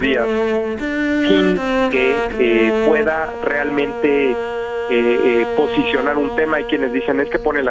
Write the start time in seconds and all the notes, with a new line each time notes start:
0.01 A3
0.79 D4
1.56 C4
1.92 A#3
2.31 A3
3.07 A#3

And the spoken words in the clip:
días sin que eh, pueda realmente eh, eh, posicionar un tema. Hay quienes dicen es que pone la